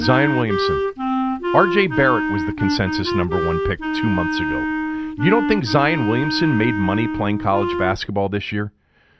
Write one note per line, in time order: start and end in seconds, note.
0.00 0.46 D#4
0.46 0.93 G4
0.95 1.40 C4
1.40 1.87 F4
1.87 2.55 D#4
2.55 2.79 D4
2.82 3.03 D#4
3.03 3.26 F4
3.27 3.74 G4
3.79 5.15 D#4
5.15 5.62 D4
5.63 7.50 D#4
7.50 7.95 F4